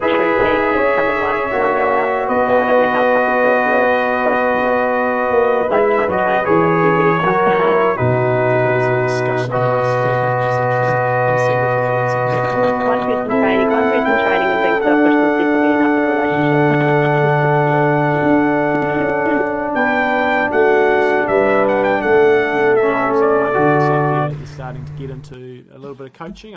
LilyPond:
<<
  \new Staff \with { instrumentName = "trumpet" } { \time 4/4 \tempo 4 = 79 e''2. dis''4~ | dis''2.~ dis''8 e''8 | dis''8 cis''2 b'4.~ | b'8 dis''2.~ dis''8~ |
dis''4. e''8 fis''8 g''4 fis''8~ | fis''1~ | fis''2 g''4 fis''4 | e''8 fis''16 g''16 fis''4 e''8 d''4. | }
  \new Staff \with { instrumentName = "horn" } { \time 4/4 b'4 cis''2 b'4~ | b'1~ | b'4. ais'4 fis'4.~ | fis'8 b'2.~ b'8~ |
b'4. a'4 ais'8 a'4~ | a'1~ | a'2 b'4 fis'4 | b'4 a'2. | }
  \new Staff \with { instrumentName = "trombone" } { \time 4/4 gis'2 fis'2~ | fis'2.~ fis'8 e'8 | fis'8 gis'4 fis'8 e'8 dis'4.~ | dis'8 fis'2.~ fis'8~ |
fis'4. e'2 d'8~ | d'1~ | d'1~ | d'2 cis'4 fis'4 | }
  \new Staff \with { instrumentName = "tuba" } { \time 4/4 e'8 dis'8 cis'4 ais4 b4~ | b2. ais8 gis8 | fis8 e4 fis4 b,4.~ | b,1~ |
b,8 b4 c'4 cis'4 d'8~ | d'4. d2~ d8 | d'4 cis'4 b4 a4 | g4 a2 d4 | }
>>